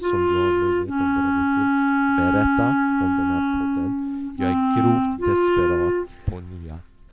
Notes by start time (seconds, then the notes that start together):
0.00 F4
0.85 C#4
4.35 C4
5.18 F4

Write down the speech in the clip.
som du har möjlighet att berätta till. Berätta om den här podden. Jag är grovt desperat på nya